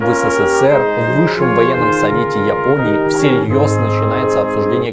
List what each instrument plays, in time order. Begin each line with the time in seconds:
0.00 tuba A#3, trombone C#4, horn F4, trumpet A#4
0.34 horn G4
0.69 tuba G#3, trombone D#4, horn G#4, trumpet C5
1.07 tuba F#3
1.37 tuba F3, trombone F4, trumpet C#5
1.73 tuba D#3, trumpet C5
2.08 tuba C#3, trumpet A#4
2.77 tuba D#3, trombone D#4, horn G4
3.17 trombone C#4
3.46 tuba G#2, trombone C4, horn D#4, trumpet G#4
4.20 tuba G#3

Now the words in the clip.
в СССР в Высшем военном совете Японии всерьез начинается обсуждение